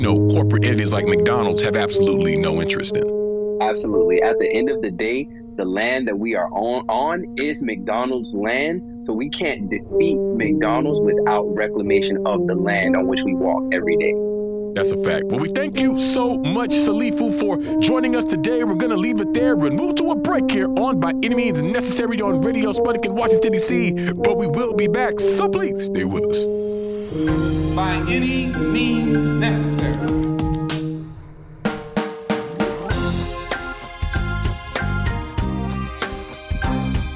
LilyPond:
\new Staff \with { instrumentName = "tuba" } { \time 4/4 \tempo 4 = 62 gis,4 gis4 g4 gis4 | a4 ais2.~ | ais2~ ais16 g8 dis8 gis8.~ | gis16 g8 f8 c'4 gis4 g8.~ |
g16 c'4 d'4 dis'4.~ dis'16 | d'4 c'4 b4 c'8 ais8 | a8 f8 ais8 gis8 g4 gis4 | dis4 f8 dis8 d4 dis4 | }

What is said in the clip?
know, corporate entities like McDonald's have absolutely no interest in. Absolutely. At the end of the day, the land that we are on on is McDonald's land. So we can't defeat McDonald's without reclamation of the land on which we walk every day. That's a fact. Well, we thank you so much, Salifu, for joining us today. We're going to leave it there and move to a break here on By Any Means Necessary on Radio Sputnik in Washington, D.C. But we will be back, so please stay with us. By any means necessary.